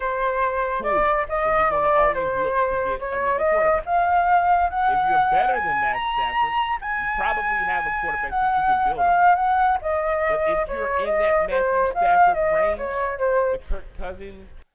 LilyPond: \new Staff \with { instrumentName = "flute" } { \time 4/4 \tempo 4 = 141 c''2 d''4 dis''4 | d''4 c''2 cis''4 | dis''4 f''2 fis''4~ | fis''4 gis''4 ais''2 |
gis''2.~ gis''8 fis''8~ | fis''4 f''4 fis''4 dis''4~ | dis''4 cis''4 dis''4 c''4 | f''4 dis''4 cis''4 c''4 | }